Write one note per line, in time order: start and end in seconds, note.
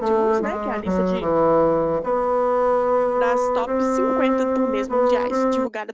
0.00 0.41 A3
0.41 0.81 G#3
0.85 1.20 F#3
1.20 2.01 E3
2.03 3.65 B3
3.66 4.87 C4
4.89 5.29 B3
5.29 5.67 C4